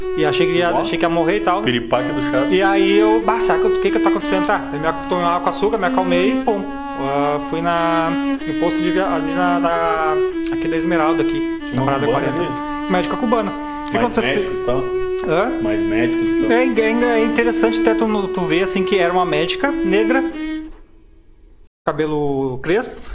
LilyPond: \new Staff \with { instrumentName = "viola" } { \time 4/4 \tempo 4 = 93 fis'4 e'2 d'4 | e'4 fis'4 e'8 d'8 cis'4~ | cis'4 c'4 cis'2 | dis'8 cis'8 dis'4 cis'4 gis'8 fis'8 |
e'2 d'2~ | d'2 fis'2 | e'2 d'4 e'4 | fis'2~ fis'8 e'4 dis'8 | }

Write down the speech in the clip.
E achei que ia, Nossa. achei que ia morrer e tal. Piripaque do Chaves. E aí eu, bah, sabe o que que tá acontecendo? Tá, eu me tomei água com açúcar, me acalmei e pum. Ah, fui na, no posto de via, ali na, da, aqui da Esmeralda, aqui, Tinha uma Parada cubana 40. ali? Médica cubana. O que aconteceu? médicos e tal. Hã? Mais médicos e tal. É, é- é interessante até tu, tu ver assim que era uma médica negra, cabelo crespo.